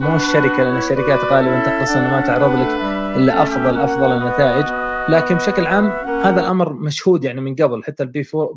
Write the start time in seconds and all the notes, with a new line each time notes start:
0.00 B3 D4 F#4 B4
0.67 E4 C#5
0.93 F#4 B4 D5
1.37 C#4 E4 A4 E5
1.86 D4 F#5
2.11 C#4
2.30 B3 B4
2.55 A3
2.78 G3 E5
3.25 A3 C#4 A4
3.50 G4
3.73 A#3 F#4 F#5
4.16 B3 D#5
4.64 B2
5.11 B3
5.81 E5
6.02 A#3 C#4 F#5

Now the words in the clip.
مو الشركة لأن الشركات غالبا تحرص إنه ما تعرض لك إلا أفضل أفضل النتائج. لكن بشكل عام هذا الأمر مشهود يعني من قبل حتى البي